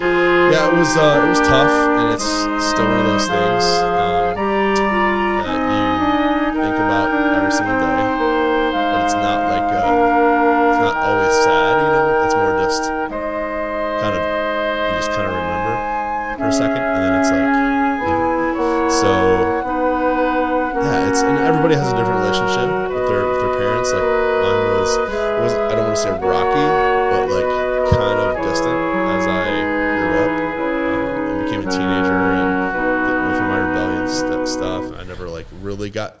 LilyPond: <<
  \new Staff \with { instrumentName = "flute" } { \time 4/4 \tempo 4 = 55 c''4 d''4 dis''4 f''4 | ais''4 gis''4 g''2 | f''2 g''2 | dis''2 gis''4 e''4 |
gis''4 fis''2.~ | fis''4 dis''2 e''4 | fis''4 dis''4 cis''4 b'4~ | b'4 ais'4 b'2 | }
  \new Staff \with { instrumentName = "oboe" } { \time 4/4 gis'8 g'4. c''2 | d''4 dis''4 ais'4 c''4~ | c''4 ais'2. | c''2. gis'4~ |
gis'4 cis''4 b'4 fis'4 | ais'4 b'2. | cis''4 b'8 ais'8 gis'2~ | gis'4 fis'2. | }
  \new Staff \with { instrumentName = "clarinet" } { \time 4/4 f'8 dis'8 d'4 dis'4 gis'4 | g'8 f'8 dis'2.~ | dis'4 d'4 dis'2~ | dis'2. cis'4~ |
cis'8 e'4. dis'4 cis'4 | fis'2. gis'4 | fis'2 e'4 dis'4 | e'8 dis'8 cis'4 dis'2 | }
  \new Staff \with { instrumentName = "bassoon" } { \time 4/4 f4 ais4 gis8 g8 f4 | g4 c'8 d'8 dis'8 d'8 c'8 ais8 | gis4 ais4 dis2 | gis2. cis'4~ |
cis'8 b8 ais4 b4 ais4 | fis4 b4 ais4 gis4 | ais4 b4 e8 fis8 gis8 e8 | cis4 fis4 b,2 | }
>>